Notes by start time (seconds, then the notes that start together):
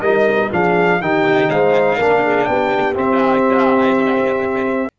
0.00 G3 D#4 A#4 D#5
0.52 F3 D4 G#4 F5
1.01 D#3 D#4 G4 G5
1.49 G#3 C5 F5
1.97 A#3 D4 A#4
2.23 G#4
2.44 B3 G4 G5
2.94 C4 E5